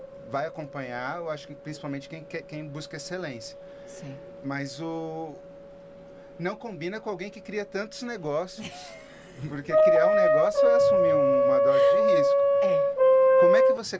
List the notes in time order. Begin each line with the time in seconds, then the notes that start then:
0.00 C#5
9.70 D#5
10.54 C#5
12.96 C5